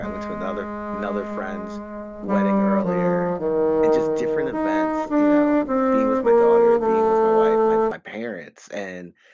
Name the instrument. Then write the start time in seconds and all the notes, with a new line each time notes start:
bassoon
0.02 G#3
2.27 G3
2.83 F3
3.38 D#3
4.51 D#4
5.09 D4
5.67 C4
6.23 A#3
6.79 A3